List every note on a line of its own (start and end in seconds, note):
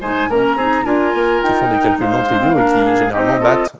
0.00 0.28 G#3
0.00 0.30 D#4
0.00 0.28 C5
0.00 0.30 G#5
0.28 0.55 A#3
0.28 0.58 C#4
0.28 0.56 A#4
0.28 0.85 A#5
0.55 0.83 C4
0.55 0.85 D#4
0.55 0.84 G#4
0.84 1.13 D4
0.84 1.69 F4
0.84 1.97 A#4
0.84 1.41 G#5
1.13 1.41 A#3
1.42 1.97 D#4
1.42 1.98 G5
1.69 2.26 D#4
1.97 2.53 G#3
1.97 2.56 C5
1.97 3.13 F5
2.29 2.38 D4
2.38 2.52 C4
2.53 3.10 A#3
2.53 3.10 D4
2.53 2.84 A#4
2.85 3.12 G#4
3.12 3.68 C4
3.12 3.40 D#4
3.12 3.40 G4
3.12 3.68 D#5
3.40 3.68 F4
3.40 3.68 A4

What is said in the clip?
par exemple, qui, qui font des calculs non triviaux et qui généralement battent